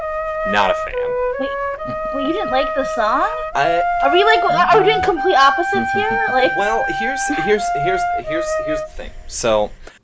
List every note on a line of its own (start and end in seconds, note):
0.00 0.88 D#5
0.92 1.32 B4
1.32 1.76 C#5
1.77 3.52 D#5
3.52 4.58 F5
4.58 5.13 F#5
5.15 7.56 G5
7.56 8.22 F5
8.23 8.89 D#5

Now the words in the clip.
Not a fan. Wait, wait, you didn't like the song? I Are we like are we doing complete opposites here? Like, Well, here's here's here's here's here's the thing. So,